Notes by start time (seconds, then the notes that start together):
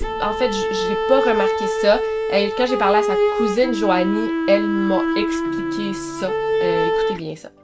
0.02 A4
2.67 G#4
3.62 E4
6.26 A4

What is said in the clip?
en fait, j'ai pas remarqué ça. Euh, quand j'ai parlé à sa cousine Joanie, elle m'a expliqué ça. Euh, écoutez bien ça.